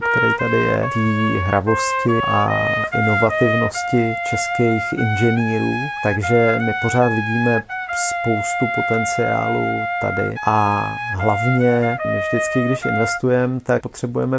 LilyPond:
\new Staff \with { instrumentName = "trumpet" } { \time 4/4 \tempo 4 = 145 ais'4 c''4 cis''2 | c''4 cis''4 dis''4 f''4 | dis''4 f''2. | fis''4 gis''2 f''4 |
fis''4 gis''4. fis''8 f''4~ | f''1~ | f''4 gis''2 f''4 | fis''8 f''8 dis''2 f''4 | }